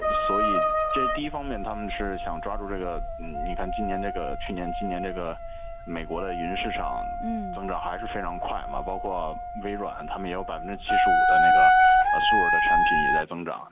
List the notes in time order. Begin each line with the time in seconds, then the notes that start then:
0.00 D#5
1.17 F5
10.86 F#5
12.04 G#5